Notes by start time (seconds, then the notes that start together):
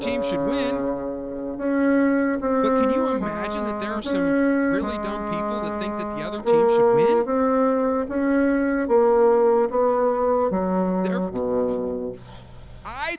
0.00 C#3
1.57 C#4
2.40 C4
3.20 G#3
4.04 C#4
4.81 G#3
6.44 A#3
7.25 C4
8.08 C#4
8.88 A#3
9.70 B3
10.50 F#3
11.30 B2